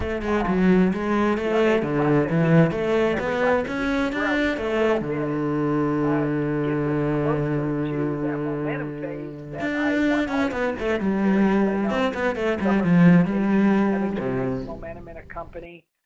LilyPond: \new Staff \with { instrumentName = "cello" } { \time 4/4 \tempo 4 = 131 a8 gis8 fis4 gis4 a4 | d4 e4 a4 b4 | cis'4 d'4 a4 d4~ | d1~ |
d1~ | d4 d'4. cis'8 b8 a8 | g2 c'8 b8 a8 g8 | f4 g2 c4 | }